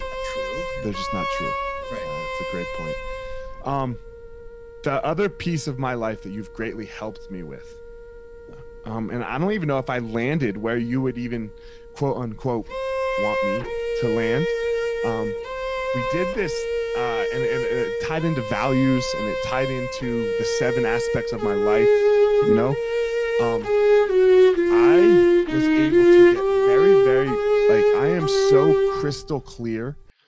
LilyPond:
\new Staff \with { instrumentName = "viola" } { \time 4/4 \tempo 4 = 66 c''4 cis''4 c''2 | ais'1~ | ais'1~ | ais'2 c''4 ais'4~ |
ais'4 c''4 ais'2 | c''2 ais'4. gis'8~ | gis'4 ais'4 gis'8 fis'8 f'4 | dis'8 f'8 g'4 gis'4 g'4 | }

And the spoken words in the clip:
True. They're just not true. Right. Yeah, that's a great point. Um, the other piece of my life that you've greatly helped me with, um, and I don't even know if I landed where you would even quote unquote want me to land. Um, we did this, uh, and, and it tied into values and it tied into the seven aspects of my life, you Mhm. know. Um, I was able to get very, very like I am so crystal clear